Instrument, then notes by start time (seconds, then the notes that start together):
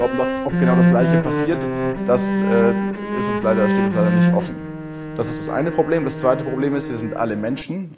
cello
0.00 C4
0.51 F3
0.99 E3
1.24 D3
1.49 C3
1.95 G3
2.94 G#3
3.42 G3
3.91 F3
4.45 D#3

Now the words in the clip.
ob, noch, ob genau das Gleiche passiert, das äh, ist uns leider, steht uns leider nicht offen. Das ist das eine Problem. Das zweite Problem ist, wir sind alle Menschen